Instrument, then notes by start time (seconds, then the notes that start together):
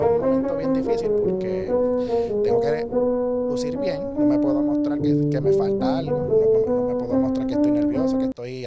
tuba
0.00 A#3
0.22 C4
0.42 C#4
0.62 C4
0.86 A#3
1.02 G#3
1.24 F#3
1.67 B3
2.08 A#3
2.28 G#3
2.47 A#3
2.91 B3
3.75 C#4
4.15 D4
5.00 D3
5.43 G3
5.79 C4
6.07 B3
6.29 A3
6.66 B3
7.10 C4
7.52 D4
7.94 C4